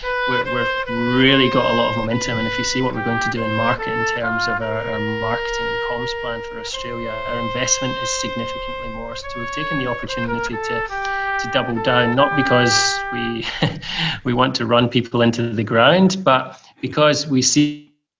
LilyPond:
\new Staff \with { instrumentName = "oboe" } { \time 4/4 \tempo 4 = 143 b'4 c''4 b'4 c''4~ | c''4 b'2 g'4 | c''4 a'4 f'4 ais'4~ | ais'1 |
c''1~ | c''2 cis''2 | c''8 ais'8 a'4 g'2 | a'4 g'2. | }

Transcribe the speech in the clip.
we're, we're really got a lot of momentum. And if you see what we're going to do in market in terms of our, our marketing and comms plan for Australia, our investment is significantly more. So we've taken the opportunity to to double down, not because we we want to run people into the ground, but because we see